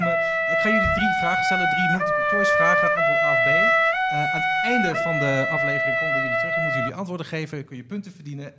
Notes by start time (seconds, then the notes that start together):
0.00 E5
0.98 F#5
1.99 D5
2.96 E5
3.93 F#5
4.93 E5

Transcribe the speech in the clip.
noemen. Ik ga jullie drie vragen stellen, drie multiple choice vragen, antwoord A of B. Eh, aan het einde van de aflevering kom ik bij jullie terug. Dan moeten jullie antwoorden geven, kun je punten verdienen.